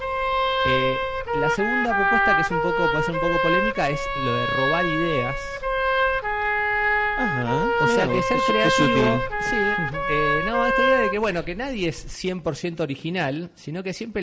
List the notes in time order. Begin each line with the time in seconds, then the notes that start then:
0.00 C5
1.25 A#4
1.57 G#4
1.89 G4
2.50 A#4
3.12 C5
3.74 C#5
5.61 C5
6.22 G#4
7.45 A#4
8.07 C5
9.30 G#4
9.93 C#5
10.52 C5